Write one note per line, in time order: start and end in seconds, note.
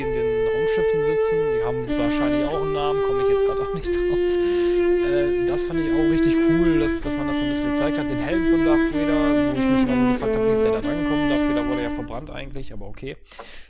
0.00 1.87 A4
1.87 2.51 D4
2.52 3.79 G4
3.84 5.72 F4
5.72 7.00 E4
7.04 8.30 D4
8.30 8.92 E4
8.92 9.55 D4
9.55 9.86 C4
9.86 10.18 B3
10.21 10.82 A3
10.82 12.10 D4